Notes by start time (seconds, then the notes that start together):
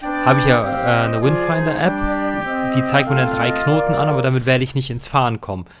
0.00 B3 D4 D5 G5
0.60 C4 G4 F5
0.92 D#5
1.19 F3 F4 G#4 D5
1.51 D#4 C5
1.82 G3 D4 G4 D5
2.43 C4 D#5
3.05 A3 F4 F5
3.38 D#5
3.66 A#3 D5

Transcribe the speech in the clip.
habe ich ja äh, eine Windfinder-App, die zeigt mir dann drei Knoten an, aber damit werde ich nicht ins Fahren kommen.